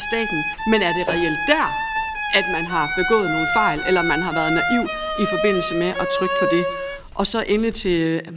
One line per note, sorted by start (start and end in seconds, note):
0.00 0.54 G#5
0.57 1.07 A5
1.07 1.60 G#5
1.61 2.14 A5
2.14 2.68 G#5
2.69 3.22 F#5
3.22 3.76 F5
3.76 4.30 F#5
4.30 4.84 F5
4.85 5.92 D#5
5.93 7.01 C#5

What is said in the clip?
staten. Men er det reelt der, at man har begået nogle fejl, eller man har været naiv i forbindelse med at trykke på det? Og så endelig til,